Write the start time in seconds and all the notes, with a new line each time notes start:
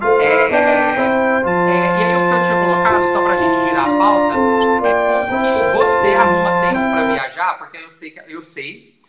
0.00 A3 F4 C5 F5
0.25 E4
0.49 B3 D4 D5 G5
0.96 C4 E4 C5
1.43 F3 F4 A5
2.90 F4
3.39 E4
3.83 D4 D5 A#5
4.32 C4 A4 A5
4.80 A#3 D5 G5
5.29 C4 E4 C5
5.54 A#3
5.75 A3 F4 A5
6.02 G3
6.24 F3
6.69 C4 E4 G5
6.96 A#4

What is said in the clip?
É, é, e aí o que eu tinha colocado, só para a gente girar a pauta, é como que você arruma tempo para viajar, porque eu sei, eu sei